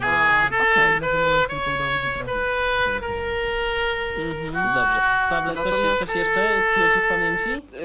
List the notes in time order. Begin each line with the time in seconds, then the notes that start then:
0.00 G#4
0.50 A4
1.02 B4
1.48 C#5
2.27 B4
3.01 A#4
4.53 F#4
5.55 B4
6.07 A4